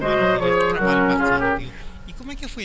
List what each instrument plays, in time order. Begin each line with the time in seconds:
0.00 bassoon G#3, clarinet F#4, oboe C5, flute D#5
0.19 bassoon F#3
0.38 bassoon F3, clarinet G#4, flute C#5, oboe C#5
0.57 flute C5
0.74 bassoon F#3, oboe F#4, flute A#4
0.81 clarinet C#4
1.17 bassoon C#3, oboe F4, flute G#4
1.39 oboe G4, flute A#4